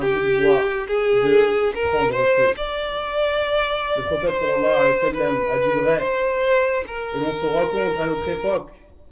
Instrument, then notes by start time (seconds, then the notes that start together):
violin
0.00 G4
0.87 G#4
1.75 A#4
2.11 C5
2.56 D5
4.27 C5
5.13 B4
5.98 C5
6.87 A#4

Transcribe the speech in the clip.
un bout de bois de prendre feu. Le prophète a dit vrai, et l'on se rend compte à notre époque